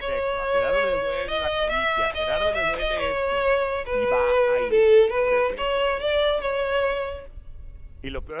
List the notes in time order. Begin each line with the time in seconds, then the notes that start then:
0.00 C#5
1.28 D#5
1.69 E5
2.14 D#5
2.54 E5
2.78 D#5
2.98 C#5
3.86 B4
4.70 A4
5.10 B4
5.57 C#5
5.99 D5
6.40 C#5